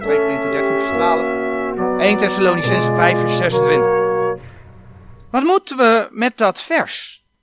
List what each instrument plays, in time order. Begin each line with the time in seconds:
0.00 tuba A3, trombone C#4, horn A4, trumpet E5
0.47 horn G4
0.86 tuba A#3, horn F#4
1.76 trombone F#3, tuba B3, trumpet D5
2.63 tuba B2, trombone G#3, horn F4
3.49 tuba F#3, trombone A#3, horn F#4, trumpet C#5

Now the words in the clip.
2 Korinthe 13, vers 12, 1 Thessalonicense 5, vers 26. Wat moeten we met dat vers?